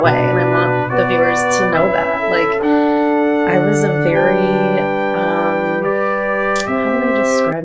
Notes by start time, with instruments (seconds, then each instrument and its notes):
0.00 tuba B2, trombone D4, horn F#4, trumpet B4
0.89 tuba B3, trombone F#4, horn B4, trumpet D5
1.72 tuba C#4, trombone E4, trumpet E5
2.19 horn A4
2.61 tuba D4, trombone D4, trumpet F#5
3.46 tuba D3
4.09 tuba G3, horn B4, trumpet G5
5.81 trombone G4, trumpet D5
6.66 tuba C4, horn C5, trumpet E5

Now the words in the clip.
way. And I want the viewers to know that. Like, I was a very, um, how would I describe